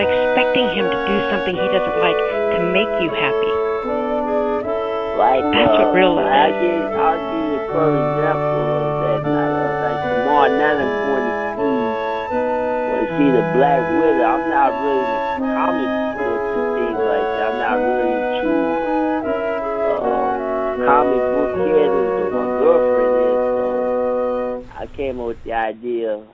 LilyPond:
<<
  \new Staff \with { instrumentName = "flute" } { \time 4/4 \tempo 4 = 78 fis''2 d''4 e''4 | cis''4 d''4 e''4 fis''4 | e''2 d''2 | fis''2 gis''4 a''4~ |
a''4 gis''2 a''4 | gis''2 fis''2 | gis''4 e''4 fis''8 e''8 dis''4 | cis''4 dis''2. | }
  \new Staff \with { instrumentName = "clarinet" } { \time 4/4 b'4 cis''4 b'2 | a'4. gis'8 a'2 | b'4 a'2. | d''2. cis''4 |
b'2. cis''4 | dis''4 gis'4 cis''4 b'4~ | b'4 ais'8 gis'8 fis'2~ | fis'1 | }
  \new Staff \with { instrumentName = "trombone" } { \time 4/4 dis'4 cis'4 fis'4 e'4~ | e'4 d'4 e'4 d'4~ | d'4 cis'4 fis'2 | a'4 b'4 e'2 |
dis'4 e'2. | dis'4 e'2 dis'4 | e'8 dis'8 e'4 cis'4 b4 | ais4 b2. | }
  \new Staff \with { instrumentName = "tuba" } { \time 4/4 b4 ais4 b8 a8 gis4 | a4 b4 cis'4 d'4 | g4 a4 d2 | d'8 cis'8 b8 a8 gis4 a4 |
b4 e4 e'4 cis'4 | c'4 cis'8 b8 a4 b4 | e'8 dis'8 cis'4 ais4 b4 | fis4 b2. | }
>>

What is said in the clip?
expecting him to do something he doesn't like to make you happy Like That's uh, what real love I'll is. give I'll give you a perfect example of that. Now, uh, like tomorrow night, I'm going to see to see the Black Widow. I'm not really into comic books and things like that. I'm not really into uh comic book characters, but my girlfriend is. So I came up with the idea